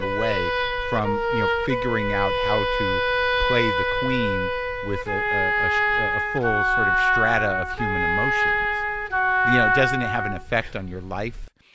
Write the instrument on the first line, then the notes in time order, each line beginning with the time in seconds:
oboe
0.00 B4
1.03 A#4
1.68 B4
5.06 G#4
6.42 F#4
7.77 G#4
9.10 F#4